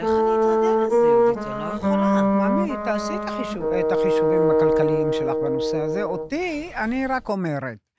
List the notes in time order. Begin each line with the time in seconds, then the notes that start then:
0.00 A3
0.89 A#3
1.34 G#3
1.81 G3
2.67 G#3
3.59 D#3